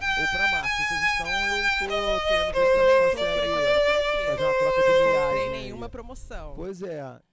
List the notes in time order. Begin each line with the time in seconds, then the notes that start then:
0.00 G5
0.62 G#5
1.24 G5
1.89 D#5
2.53 C5
3.16 D5
4.37 C5